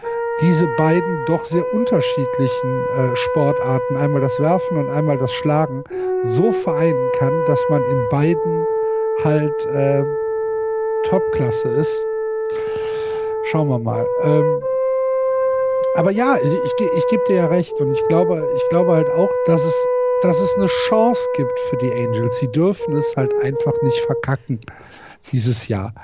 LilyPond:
\new Staff \with { instrumentName = "horn" } { \time 4/4 \tempo 4 = 79 ais'2 b'2~ | b'2.~ b'8. fis'16~ | fis'8. b'2 a'4~ a'16~ | a'1~ |
a'2~ a'16 b'4 c''8.~ | c''4~ c''16 b'2 a'8.~ | a'16 b'2.~ b'8.~ | b'2 ais'8 gis'8 ais'4 | }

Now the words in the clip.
diese beiden doch sehr unterschiedlichen äh, Sportarten, einmal das Werfen und einmal das Schlagen, so vereinen kann, dass man in beiden halt äh, Topklasse ist. Schauen wir mal. Ähm, aber ja, ich, ich, ich gebe dir ja recht und ich glaube, ich glaube halt auch, dass es, dass es eine Chance gibt für die Angels. Sie dürfen es halt einfach nicht verkacken dieses Jahr.